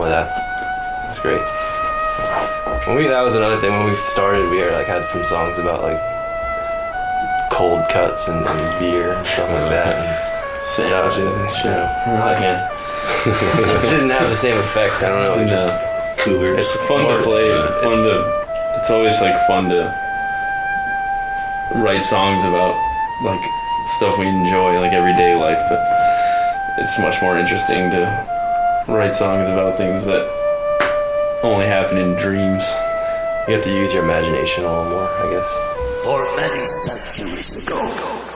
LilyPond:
\new Staff \with { instrumentName = "flute" } { \time 4/4 \tempo 4 = 52 fis''4 dis''2 cis''4 | dis''4 e''4 fis''8 e''8 dis''4 | e''4 cis''4 fis''4 d''4~ | d''4 e''4 c''4 d''4 |
e''8 f''8 g''2 a''4 | ais''4 a''8 g''8 f''4 g''4~ | g''8 f''8 e''4 d''2 | e''4 c''4 d''4 b'4 | }